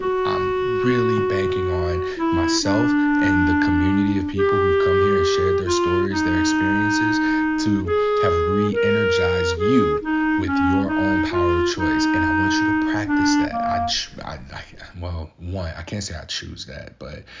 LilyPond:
\new Staff \with { instrumentName = "clarinet" } { \time 4/4 \tempo 4 = 138 fis'1~ | fis'4 e'4 d'2~ | d'2 g'2~ | g'4 f'4 dis'2~ |
dis'2 gis'2 | ais'2 gis'4 dis'4 | cis'4 dis'4 f'4 dis'4~ | dis'2 d'4 ais4 | }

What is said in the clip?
I'm really banking on myself and the community of people who've come here and shared their stories, their experiences to have re-energized you with your own power of choice. And i want you to practice that. I, I, I well one i can't say i choose that but